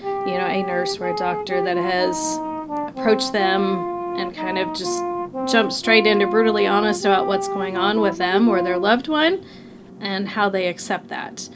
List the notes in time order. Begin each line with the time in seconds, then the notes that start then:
0.00 G4
0.98 G#4
1.45 G4
1.68 F4
1.94 D#4
2.66 D4
2.92 C4
3.35 F4
4.33 D#4
4.79 F4
5.30 C4
5.80 F4
6.99 G4
7.69 F4
7.92 E4
8.16 F4
8.30 G4
8.42 F4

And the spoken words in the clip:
you know, a nurse or a doctor that has approached them and kind of just jumped straight into brutally honest about what's going on with them or their loved one and how they accept that.